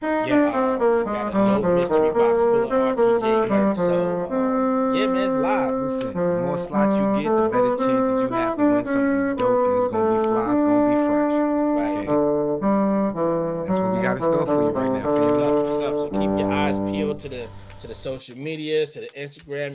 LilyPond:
\new Staff \with { instrumentName = "bassoon" } { \time 4/4 \tempo 4 = 112 dis'8 d'8 c'8 ais8 gis8 g8 f8 dis8 | ais4 c'8 ais8 a8 g8 f4 | c'2.~ c'8 f8~ | f8 g4 a8 b8 c'4 e'8 |
d'8 cis'4 b4 a4 d'8~ | d'2~ d'8 d4 g8~ | g8 e4 fis4 e8 d8 c8 | d2 g,2 | }